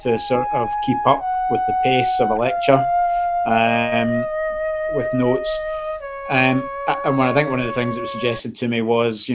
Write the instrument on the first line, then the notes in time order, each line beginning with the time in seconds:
flute
0.00 G#5
1.18 F#5
2.41 F5
3.61 D#5
6.00 C#5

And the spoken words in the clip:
to sort of keep up with the pace of a lecture um, with notes. Um, and when I think one of the things that was suggested to me was, you